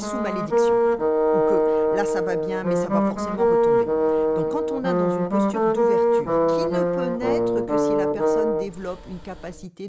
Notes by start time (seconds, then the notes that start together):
0.00 G#3
0.49 A#3
0.98 D#3
2.62 F3
2.88 G3
3.15 G#3
3.37 A#3
3.85 D#3
4.83 F3
5.30 G3
5.52 A3
5.74 A#3
6.25 E3
6.70 F3
7.20 A#2
7.66 D3
8.17 D#3